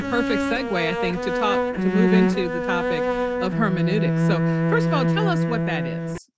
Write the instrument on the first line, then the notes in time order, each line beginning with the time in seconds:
cello
0.00 C#4
0.56 A#3
1.14 B3
1.76 F#3
2.33 B3
3.50 E3